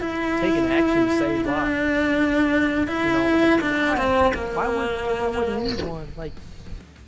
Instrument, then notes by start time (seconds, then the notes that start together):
cello
0.00 E4
1.44 D4
2.87 E4
3.60 D4
3.96 C4
4.34 A#3